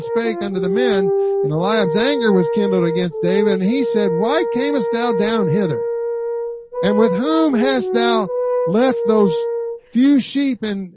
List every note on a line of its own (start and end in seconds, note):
0.00 0.24 A#4
0.24 0.50 F4
0.50 1.53 G4
1.53 3.08 A#4
3.10 3.61 A4
3.61 6.71 A#4
6.71 7.23 B4
7.23 7.49 A#4
7.49 7.74 G#4
7.74 8.25 F#4
8.25 8.77 B4
8.78 9.82 A#4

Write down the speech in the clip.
spake unto the men, and Eliab's anger was kindled against David, and he said, Why camest thou down hither? And with whom hast thou left those few sheep in,